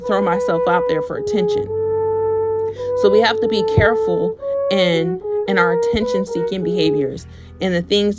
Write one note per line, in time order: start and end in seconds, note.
0.00 1.09 B4
1.13 1.65 G#4
1.65 2.74 A4
2.75 3.26 B4
3.26 4.35 A4
4.38 4.92 C#5
4.92 5.19 F#4
5.20 5.45 G#4
5.45 5.99 A#4
5.99 6.26 B4
6.27 6.54 A#4
6.58 7.13 G#4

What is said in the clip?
throw myself out there for attention. So we have to be careful in in our attention seeking behaviors and the things